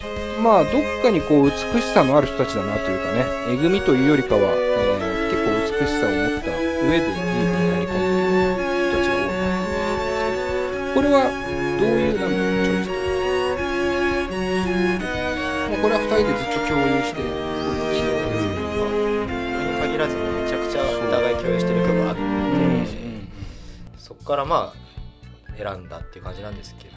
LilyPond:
<<
  \new Staff \with { instrumentName = "violin" } { \time 4/4 \tempo 4 = 84 dis''2 gis''4 e''4~ | e''4 fis''4 d''4 e''4 | fis''4 gis''2 a''4 | gis''4 a''2 gis''4~ |
gis''4 fis''4 ais''4 gis''4 | ais''8 gis''8 fis''4 gis''8 fis''16 f''4~ f''16 | dis''2. f''4 | dis''4 d''4 c''4 ais'4 | }
  \new Staff \with { instrumentName = "violin" } { \time 4/4 c''2 dis''4 cis''4~ | cis''2 b'4 a'4~ | a'4 b'4 cis''2~ | cis''1~ |
cis''8 b'8 ais'4 cis''2~ | cis''4 dis''8 cis''8 b'4 ais'4 | g'2 gis'4 f'4~ | f'2~ f'8 dis'8 d'4 | }
  \new Staff \with { instrumentName = "viola" } { \time 4/4 gis'1~ | gis'4 fis'2 e'4 | d'4 e'4 gis'4 fis'4 | f'4 fis'2. |
f'4 cis'4 fis'4 f'4 | fis'8 f'8 dis'2 d'4 | ais2 c'2~ | c'4 ais4 a4 ais8 d'8 | }
  \new Staff \with { instrumentName = "cello" } { \time 4/4 gis2 c'4 cis'4~ | cis'4 ais4 b4 cis'4 | d'4 e'4 f4 fis4 | cis'4 fis8 gis8 a8 b8 cis'4 |
cis4 fis4 ais8 b8 cis'4 | fis4 b8 ais8 gis4 ais4 | dis2 gis4 a4~ | a4 ais4 f4 g8 f8 | }
>>